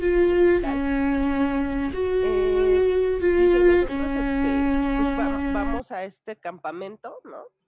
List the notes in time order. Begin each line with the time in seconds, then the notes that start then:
0.00 F4
0.63 C#4
1.93 F#4
3.21 F4
3.88 C#4